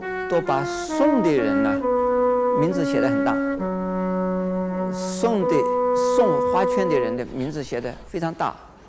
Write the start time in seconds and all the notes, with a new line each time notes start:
0.00 F#4
0.44 F4
0.88 D#4
1.36 C#4
1.80 B3
2.68 C#4
3.58 F#3
5.39 B3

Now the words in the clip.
都把送的人呢名字写的很大，送的送花圈的人的名字写的非常大，